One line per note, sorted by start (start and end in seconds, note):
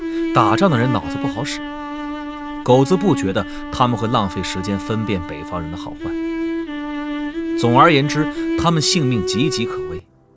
0.00 0.67 E4
0.67 1.01 D4
1.02 1.33 C#4
1.33 2.67 D4
2.67 3.34 C#4
3.36 6.00 D4
6.00 6.66 E4
6.66 7.33 D4
7.33 7.99 E4
8.02 8.35 D4
8.35 8.68 E4
8.68 9.99 F#4